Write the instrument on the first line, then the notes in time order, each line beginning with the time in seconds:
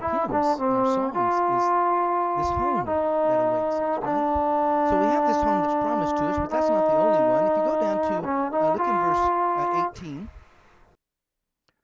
trombone
0.00 E4
0.31 D4
0.57 C4
1.14 F4
2.85 D#4
4.04 D4
6.50 D#4
8.23 C#4
8.51 D#4
8.78 F4